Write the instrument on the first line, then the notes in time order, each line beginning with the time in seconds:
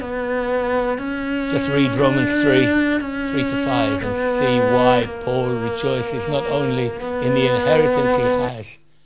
cello
0.00 B3
0.98 C#4
2.00 D4
3.00 C#4
4.02 B3
5.04 A#3
7.00 B3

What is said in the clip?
Just read Romans 3 3 to 5 and see why Paul rejoices not only in the inheritance he has,